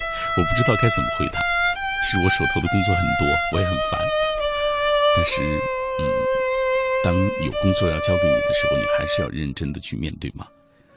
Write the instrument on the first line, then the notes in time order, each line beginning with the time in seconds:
violin
0.00 E5
1.33 F5
1.75 G5
2.65 F5
3.53 D#5
4.39 D5
5.29 C5
7.52 D5